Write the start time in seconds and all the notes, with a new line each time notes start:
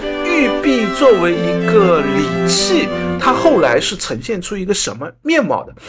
0.00 B3 D4 G4 D5
0.62 C4 E5
0.98 B3
1.27 F3 C4 A4 D5
1.61 E5
1.79 F5
1.92 G3 G4 E5
2.25 F3
2.57 G3 B3 D5
2.89 F2 F4
3.19 C3 G3 E4 C5